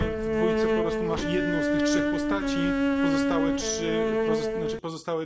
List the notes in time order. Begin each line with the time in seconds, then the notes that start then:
0.00 A3
1.20 D4
2.41 C#4
3.59 A3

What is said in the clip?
w dwójce po prostu masz jedną z tych trzech postaci, pozostałe trzy, pozost, znaczy pozostałe